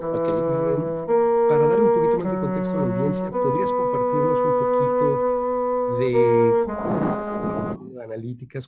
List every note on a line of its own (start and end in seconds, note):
0.00 1.07 E3
1.07 2.18 A#3
2.23 3.31 F#3
3.31 6.09 B3
6.12 6.66 A#3
6.66 7.76 G#3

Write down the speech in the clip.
Ok. Eh, para darle un poquito más de contexto a la audiencia, ¿podrías compartirnos un poquito de analíticas?